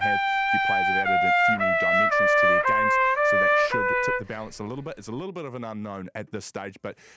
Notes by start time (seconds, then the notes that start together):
0.00 G5
1.04 F5
1.59 E5
2.10 D5
2.64 C5
3.16 D5
3.70 B4